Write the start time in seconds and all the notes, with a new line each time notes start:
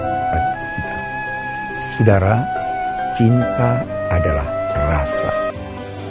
0.00 F#5
0.53 G#5
2.21 F#5
3.28 E5
3.86 D#5
4.44 E5
4.97 D#5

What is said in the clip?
bagi kita. Saudara, cinta adalah rasa.